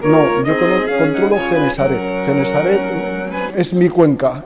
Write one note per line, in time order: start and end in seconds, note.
0.00 0.44 A#3
0.00 0.44 F4
0.00 0.45 A#4
0.00 0.43 C#5
0.43 0.89 C4
0.43 0.86 D#4
0.43 1.34 G#4
0.43 0.86 D#5
0.86 1.08 C#4
0.86 1.31 C#4
0.86 1.08 F5
1.12 1.33 D#4
1.12 1.31 F#5
1.31 1.75 C#3
1.31 1.77 F4
1.31 1.53 C#5
1.31 1.75 G#5
1.53 1.75 B4
1.77 3.50 F#3
1.77 3.50 C#4
1.77 3.29 A#4
1.77 3.30 F#5
3.29 3.50 B4
3.29 3.50 G#5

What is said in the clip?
No, yo controlo Genesaret. Genesaret es mi cuenca.